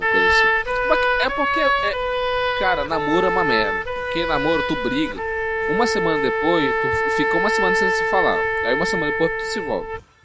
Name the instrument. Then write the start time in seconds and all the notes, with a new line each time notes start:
oboe
0.00 A4
0.65 B4
1.28 C#5
1.91 B4
2.91 A4
3.85 B4
5.16 A4